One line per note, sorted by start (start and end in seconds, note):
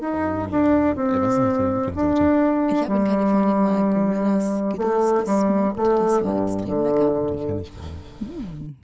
0.00 0.48 D#4
0.50 0.95 D4
0.95 1.90 C4
1.95 2.87 D4
2.87 4.77 G3
4.77 5.25 A3
5.26 5.73 G3
5.76 6.22 A3
6.22 6.66 G2
6.66 7.61 D3